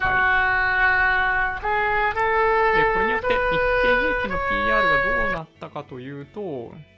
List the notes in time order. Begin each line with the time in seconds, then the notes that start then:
0.00 F#4
1.62 G#4
2.14 A4
3.22 B4
4.29 C#5